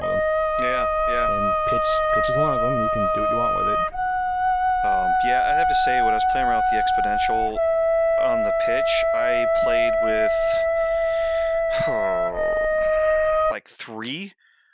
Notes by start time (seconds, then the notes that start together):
0.00 D#5
3.91 F#5
7.54 E5
12.32 D#5